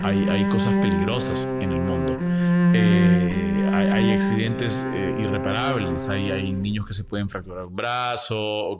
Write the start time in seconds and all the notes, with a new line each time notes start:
0.00 G3
1.11 C3
2.18 F3
3.32 G3
4.42 C3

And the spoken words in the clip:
Hay, hay cosas peligrosas en el mundo. Eh, hay, accidentes eh, irreparables, hay, hay, niños que se pueden fracturar un brazo o